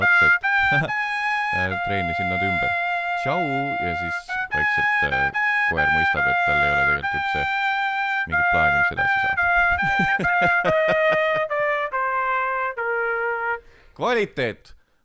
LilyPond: \new Staff \with { instrumentName = "trumpet" } { \time 4/4 \tempo 4 = 141 f''4 g''4 gis''2 | f''1~ | f''2 fis''8 gis''4. | g''8 gis''4 g''4 f''4.~ |
f''8 g''2. f''8~ | f''4 g''4 f''4 g''4 | f''4 dis''2 d''4 | c''2 ais'2 | }